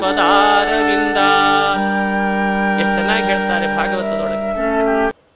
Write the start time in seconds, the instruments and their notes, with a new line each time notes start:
0.00 bassoon D4, clarinet D4, oboe A4
0.06 flute F#5
1.16 bassoon D3
1.71 bassoon G3, oboe A#4, flute G5
3.97 flute E5
4.54 bassoon A3, clarinet C#4, oboe A4
4.85 oboe G4